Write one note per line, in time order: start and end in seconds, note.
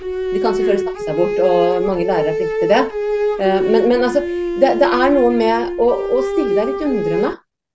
0.00 0.95 F#4
0.95 1.93 G#4
1.94 2.90 A4
2.90 3.39 G#4
3.41 3.90 F#4
3.92 5.87 F4
5.87 6.85 G4
6.85 7.33 G#4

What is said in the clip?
De kan selvfølgelig mm. snakke seg bort, og mange lærere er flinke til det. Eh, men, men altså, det, det, er noe med å, å, stille deg litt undrende.